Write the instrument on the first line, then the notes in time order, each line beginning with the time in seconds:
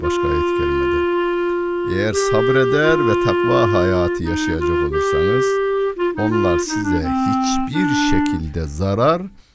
clarinet
0.00 F4
2.11 G4
2.81 F4
4.22 D#4
4.58 F4
4.90 G4
5.96 F4
6.14 D#4
6.29 F4
6.66 D#4
6.82 D4
7.01 C4
7.70 D4